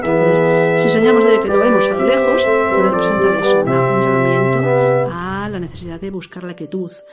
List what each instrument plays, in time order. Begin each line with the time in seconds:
0.00 tuba E3, trombone B3, horn G#4, trumpet E5
0.97 tuba A3, trombone C4, horn A4
1.47 tuba G3, trombone G4, horn B4, trumpet D5
1.96 tuba C4, horn C5, trumpet E5
2.22 tuba B3
2.44 tuba A3, trombone C4
2.69 tuba G3, horn B4
2.90 tuba F3, horn A4, trumpet D5
3.17 tuba G3, horn G4
3.42 trombone B3
3.65 tuba C3, trombone C4, trumpet E5
4.62 trombone B3